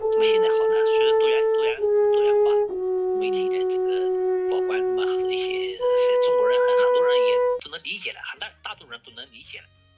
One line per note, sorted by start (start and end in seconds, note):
0.00 1.77 A4
1.77 2.67 G#4
2.69 5.79 F#4
5.79 7.58 B4